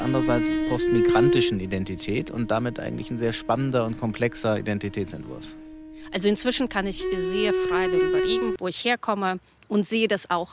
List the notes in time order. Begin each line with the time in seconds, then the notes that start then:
0.00 D#4
0.77 F4
1.55 D#4
7.00 F#4